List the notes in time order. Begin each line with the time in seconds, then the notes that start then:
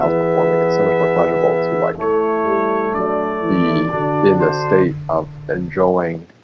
0.00 E3 B3 G#4 E5
1.94 A3 E4 C#5
2.44 G3
2.92 F#3 D4 D5
3.40 E3 E4
3.89 D3 D4 F#4
4.40 C5